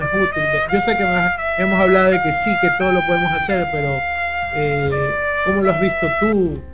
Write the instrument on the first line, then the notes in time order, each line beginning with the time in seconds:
trumpet
0.00 D5
0.32 D#5
0.68 F5
1.38 E5
2.11 F5
2.80 G5
3.49 F5
4.90 D5
5.63 E5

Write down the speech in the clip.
es útil? Yo sé que hemos hablado de que sí, que todo lo podemos hacer, pero eh, ¿cómo lo has visto tú?